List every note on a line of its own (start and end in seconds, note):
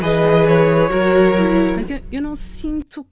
0.00 0.90 E3
0.00 0.88 G#4
0.00 0.90 B4
0.00 0.46 D#5
0.46 1.81 C#5
0.88 1.80 F#3
0.88 1.33 F#4
0.88 1.80 A#4
1.37 1.82 E4